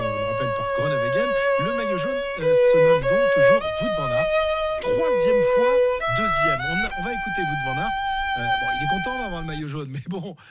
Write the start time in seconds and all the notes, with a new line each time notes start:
0.00 C#5
2.41 B4
3.02 C#5
3.60 D#5
4.82 B4
6.00 E5
6.58 F#5
6.90 G5